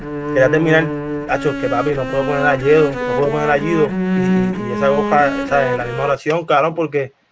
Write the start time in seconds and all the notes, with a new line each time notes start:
0.00 D3
1.28 C#4
1.95 C4
2.60 C#4
2.93 B3
3.23 A3
3.59 G#3
3.89 F#3
4.56 G#3
5.18 C#4
5.48 B3
5.82 A#3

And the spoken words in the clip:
quería terminar, hacho, que papi, no puedo poner a Yedo, no puedo poner a Yido y, y, esa hoja, ¿sabes? En la misma oración, carón, porque